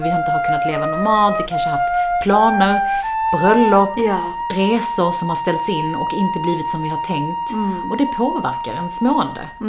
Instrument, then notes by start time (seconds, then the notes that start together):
flute
0.00 F5
0.70 D#5
1.49 F5
2.27 G5
3.01 A5
3.76 A#5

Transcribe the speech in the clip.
vi har inte har kunnat leva normalt, vi kanske har haft planer, bröllop, Ja. resor som har ställts in och inte blivit som vi har tänkt. Och det påverkar ens mående.